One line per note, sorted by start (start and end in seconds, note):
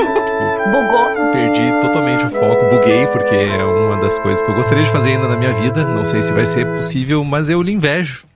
0.00 1.16 C#4
0.00 1.16 E4
0.00 2.33 A4
0.00 0.58 A5
0.58 1.15 G5
1.15 2.30 D4
1.15 2.30 F5
2.30 3.45 G#3
2.30 3.45 B3
2.30 3.47 B4
2.30 2.89 E5
2.89 3.47 D5
3.47 4.63 A3
3.47 6.94 E4
3.47 5.77 A4
3.47 5.77 C5
4.64 5.79 A2
5.77 6.94 E3
5.77 6.94 G#4
5.77 6.92 B4